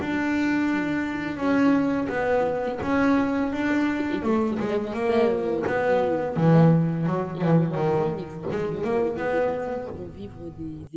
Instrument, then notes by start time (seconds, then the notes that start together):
double bass
0.00 D4
1.36 C#4
2.09 B3
2.82 C#4
3.52 D4
4.22 A3
4.59 G#3
4.93 A#3
5.66 B3
6.36 E3
7.06 F#3
7.41 E3
7.74 D#3
8.50 G#3
8.84 A#3
9.16 B3